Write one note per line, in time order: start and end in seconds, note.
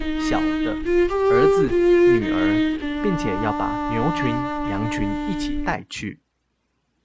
0.00 0.84 D#4
0.85 1.09 F4
1.09 1.65 G4
1.70 2.21 F4
2.21 2.77 D#4
2.81 5.73 D4